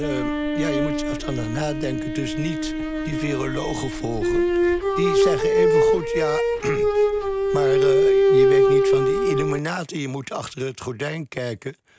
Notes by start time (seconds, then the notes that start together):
0.00 D4
1.21 D#4
4.20 F4
4.81 G4
5.38 A4
5.99 A#4
6.60 G#4
7.21 G4